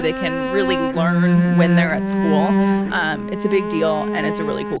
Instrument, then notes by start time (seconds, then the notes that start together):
cello
0.00 C4
0.94 F3
1.89 G3
2.89 G#3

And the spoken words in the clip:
they can really learn when they're at school. Um, it's a big deal and it's a really cool